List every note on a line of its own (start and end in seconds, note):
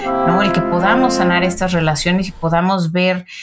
0.00 0.77 C3
0.00 0.40 A#3
0.00 0.76 E4
0.00 0.39 G4
0.41 1.58 G#3
0.41 1.59 F4
0.76 1.55 F2
0.76 1.54 C4